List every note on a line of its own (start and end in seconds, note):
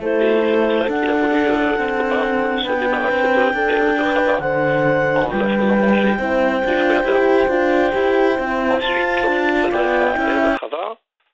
0.00 0.87 A3
0.00 0.88 E4
0.00 2.65 A4
0.00 0.90 C5
0.87 1.76 D4
0.87 6.18 D4
0.87 2.66 F#5
1.78 2.63 C4
2.63 3.07 B3
2.63 3.54 B4
2.63 4.39 G5
3.09 3.53 C4
3.53 4.39 D4
3.53 3.99 A4
4.00 4.41 B4
4.39 5.27 D3
4.39 5.29 C5
4.39 5.27 F#5
5.29 6.19 G3
5.29 6.17 B4
5.29 8.80 G5
6.17 6.63 C4
6.17 6.62 E4
6.17 9.69 C5
6.64 7.03 D4
6.64 7.04 F4
7.03 7.47 E4
7.03 7.48 G4
7.47 7.91 D4
7.47 7.92 F4
7.92 8.38 E4
7.92 8.36 G4
8.38 8.81 C4
8.38 8.83 E4
8.80 9.26 F4
8.80 10.13 F4
8.80 9.68 A5
9.26 9.70 D4
9.69 10.15 B3
9.69 10.13 D5
9.69 10.57 G5
10.13 10.57 C#4
10.13 10.57 E4
10.13 10.57 E5